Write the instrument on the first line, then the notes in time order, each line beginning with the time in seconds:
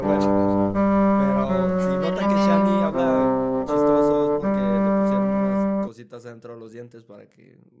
bassoon
0.01 G2
0.73 G3
1.47 F#3
2.20 G3
2.91 C3
3.66 D3
4.42 G3